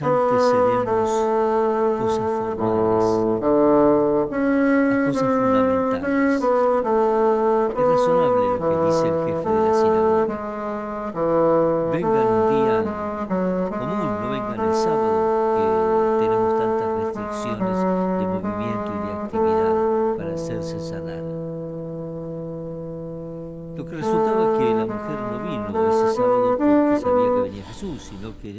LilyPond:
\new Staff \with { instrumentName = "bassoon" } { \time 4/4 \tempo 4 = 70 b4 a2 a,4 | d4 cis'4 c'4 cis'8 b8 | a4 b4 e4 a4 | gis4 e4 a4 gis8 fis8 |
gis4 a2. | gis8 fis4 gis4 a4 e8~ | e1 | a4 gis4 a8 b8 d'8 b8 | }